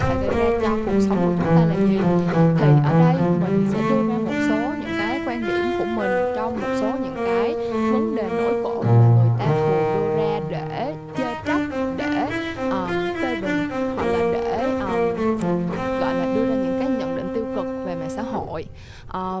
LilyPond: \new Staff \with { instrumentName = "double bass" } { \time 4/4 \tempo 4 = 105 c'8 ais8 a8 g8 f8 e8 g8 f8 | e8 d8 e8 f8 g8 a4 d'8~ | d'8 e'4 f'4 b4 c'8~ | c'8 ais4 a4 ais4 ais,8~ |
ais,8 dis2. dis'8 | d'8 c'8 d'8 e'8 c'8 f'8 e'8 d'8 | c'8 ais4 c'8 ais8 a8 f8 c'8~ | c'1 | }